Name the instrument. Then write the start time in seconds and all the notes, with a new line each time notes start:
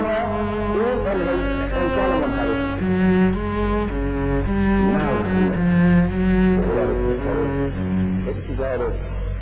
cello
0.00 G#3
1.14 C#4
1.70 C4
2.23 C#4
2.79 F#3
3.33 G#3
3.89 C#3
4.45 G3
5.01 G#3
5.25 F#3
5.55 F3
6.09 F#3
6.65 B2
7.18 C#3
7.73 F#2